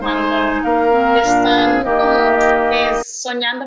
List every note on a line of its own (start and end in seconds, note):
0.00 0.61 G#3
0.00 0.91 D#4
0.00 0.61 C5
0.00 0.62 G#5
0.62 1.23 A#3
0.62 1.55 A#4
0.62 1.83 F5
0.91 1.21 C4
1.23 1.83 A#2
1.23 1.82 D4
1.55 1.84 G#4
1.82 3.03 D#3
1.82 3.03 A#3
1.82 3.03 G4
1.82 3.03 D#5